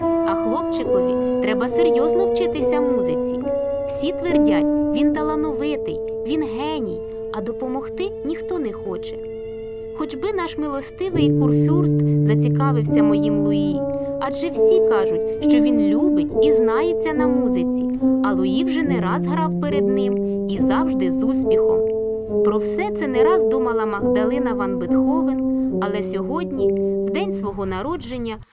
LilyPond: \new Staff \with { instrumentName = "tuba" } { \time 4/4 \tempo 4 = 70 e'4 b4 ais4 b4 | cis'4 d'4 a2~ | a1~ | a4 d2 d'4 |
cis'4 a4 d'4 a4 | b4 c'4 f4 g4 | c'4 a4 gis4 a4 | b4 c'4 fis4 g4 | }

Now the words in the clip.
А хлопчикові треба серйозно вчитися музиці. Всі твердять, він талановитий, він геній, а допомогти ніхто не хоче. Хоч би наш милостивий курфюрст зацікавився моїм Луї, адже всі кажуть, що він любить і знається на музиці, а Луї вже не раз грав перед ним і завжди з успіхом. Про все це не раз думала Магдалина Ван Бетховен, але сьогодні, в день свого народження,